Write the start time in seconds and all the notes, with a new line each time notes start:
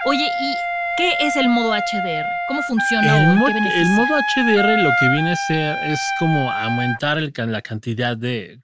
0.00 F5
2.76 G5
3.35 G#5
4.56 F5
5.17 G5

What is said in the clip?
Oye, y ¿Qué es el modo HDR? ¿Cómo funciona el, o qué beneficia? el modo HDR lo que viene a ser es como aumentar el, la cantidad de